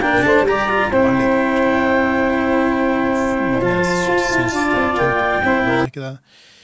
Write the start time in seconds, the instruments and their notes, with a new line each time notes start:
0.00 tuba A#3, cello D4, saxophone A#4, clarinet G5
0.22 tuba A3, saxophone C5, clarinet A5
0.42 tuba G3, cello G4, clarinet A#5
0.49 saxophone D5
0.69 cello F4
0.90 tuba C4, cello E4, saxophone C5, clarinet G5
3.60 tuba F3, cello F4, clarinet A5
4.06 tuba F4
4.30 tuba E4
4.51 tuba D4, saxophone D5
4.74 tuba C4
4.96 tuba A#3, clarinet G5
5.43 tuba C4, cello E4, saxophone C5
5.65 saxophone A#4